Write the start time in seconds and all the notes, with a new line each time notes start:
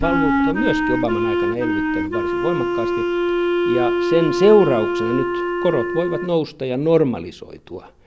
0.00 C#4
0.53 D#4
1.05 F4
1.57 D#4
2.09 F4